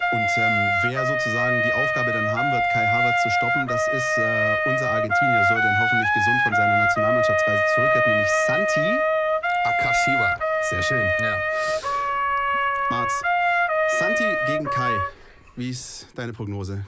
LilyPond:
\new Staff \with { instrumentName = "trumpet" } { \time 4/4 \tempo 4 = 127 f''2 dis''2~ | dis''4 f''2~ f''8. dis''16~ | dis''2~ dis''8. f''4 fis''16~ | fis''8. gis''4 f''4 dis''4~ dis''16~ |
dis''1 | f''2 dis''2~ | dis''4 cis''2. | f''4 dis''2 cis''4 | }